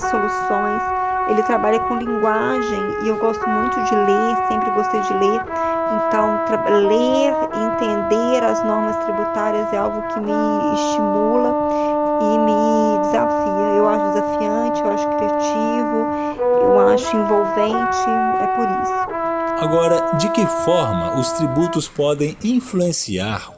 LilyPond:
\new Staff \with { instrumentName = "trombone" } { \time 4/4 \tempo 4 = 88 fis'2. gis'4~ | gis'4 fis'2. | e'2 dis'4 e'4~ | e'2. d'4~ |
d'1~ | d'1 | b4 e'4 fis'2 | e'1 | }